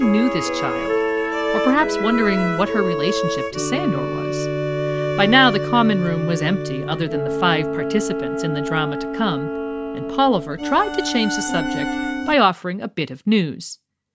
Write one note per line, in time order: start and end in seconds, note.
0.00 0.44 C#4
0.00 3.51 E4
0.00 0.88 G#4
0.00 1.31 C#5
0.44 0.85 B3
0.85 1.74 A3
0.85 1.76 A4
1.31 1.75 D5
1.77 2.66 G#3
1.77 2.66 B4
1.77 2.64 E5
2.64 3.52 A3
2.64 12.34 A4
2.64 3.52 C#5
3.51 7.05 D3
3.51 7.04 F#4
3.51 7.05 D5
7.05 10.58 A3
7.05 10.57 C#4
7.05 10.58 E5
10.57 12.34 D4
10.57 11.46 D4
10.57 12.34 F#5
11.47 12.34 C4